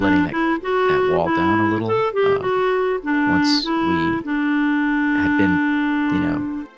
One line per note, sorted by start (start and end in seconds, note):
0.00 0.29 D4
0.30 0.60 E4
0.61 1.21 F#4
1.22 1.83 E4
1.85 2.13 A4
2.13 2.39 G4
2.39 3.00 F#4
3.02 3.62 D4
3.62 4.23 E4
4.23 6.66 D4